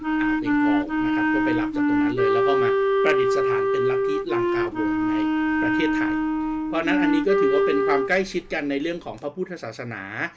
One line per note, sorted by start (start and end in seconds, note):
0.00 0.42 D#4
0.42 0.85 D4
0.85 1.71 D#4
1.71 2.14 D4
2.14 4.26 G4
4.26 4.69 F4
4.71 6.83 D#4
6.83 7.25 D4
7.25 8.10 G4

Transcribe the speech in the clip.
อ่าวเบงกอลนะครับก็ไปรับจากตรงนั้นเลย แล้วก็มาประดิษฐานเป็นลัทธิลังกาวงในประเทศไทยเพราะนั้นอันนี้ก็ถือว่าเป็นความใกล้ชิดกันในเรื่องของพระพุทธศาสนา